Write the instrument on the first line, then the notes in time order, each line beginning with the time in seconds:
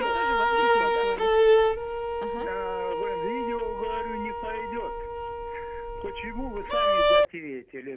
violin
0.00 A#4
1.18 A4
1.75 A#4
6.70 D5